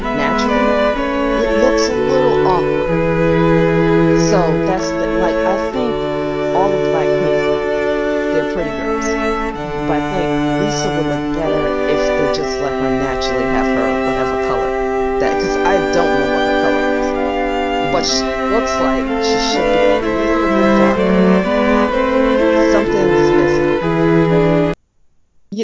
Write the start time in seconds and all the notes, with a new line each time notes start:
0.00 G#3 B3 B4 E5
0.48 D5
0.94 A3 C#4 C#5
1.45 E4 A4
1.89 D3 F#4 B4
2.86 E3 E4 G#4
4.76 A3 A4 C#5
5.70 D3 F#4 D5
7.62 D4
8.56 A3 C#4 E5
9.54 D3 D4 F#5
11.42 B3 G4 D5
12.39 C4 E5
15.22 B3 D4 G5
17.15 F5
18.07 C4 E5
19.03 A3 A4 F5
19.52 D4 B4
20.01 E4 C5 E5
20.48 G3
20.95 F#3 A3 D5
21.44 G#3 B3 B4
21.89 A3 C4 C5
22.38 E4 A4
22.85 D3 F4 B4
23.81 E3 E4 G#4
24.29 D4